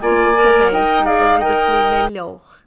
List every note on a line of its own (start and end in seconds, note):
0.00 0.70 A#3
0.00 0.34 F4
0.00 0.71 D5
0.00 0.70 G#5
0.34 1.04 A#4
0.70 2.09 D#4
0.70 1.05 D#5
0.70 1.05 G5
1.05 1.39 G#4
1.05 1.39 D5
1.05 1.40 F5
1.39 2.09 A#4
1.39 2.09 D#5
1.39 2.09 G5